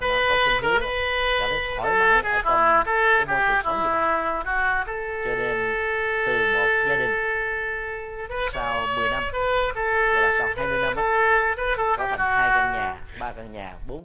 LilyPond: \new Staff \with { instrumentName = "oboe" } { \time 4/4 \tempo 4 = 148 b'4. ais'8 b'2~ | b'8 a'4 gis'8 e'4 a'4 | g'4 e'2 fis'4 | a'1~ |
a'1~ | a'8 b'8 cis''2 b'4 | a'2 b'4 a'4~ | a'8 b'8 a'8 g'8 fis'2 | }